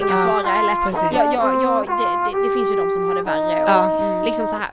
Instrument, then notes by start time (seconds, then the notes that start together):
trombone
0.01 G4
0.44 F4
0.95 D#4
1.13 D4
1.40 C4
1.87 F4
2.32 G4
3.25 D#4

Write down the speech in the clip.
ingen fara eller precis. jag, jag, jag, det, det, det finns ju de som har det värre och Ja. liksom så här,